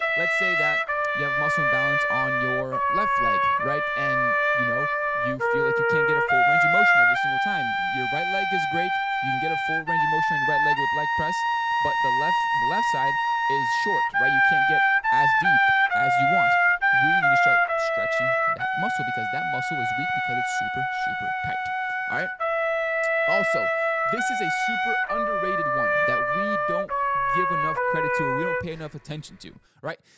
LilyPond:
\new Staff \with { instrumentName = "trumpet" } { \time 4/4 \tempo 4 = 67 e''4 d''2 cis''4 | d''2 ais'4 f''4 | g''2. a''4 | ais''2.~ ais''8. g''16~ |
g''8. a''8 g''8 f''4 g''8 f''8 e''16~ | e''8. fis''2.~ fis''16~ | fis''4 e''2 fis''4 | d''2 cis''4 b'4 | }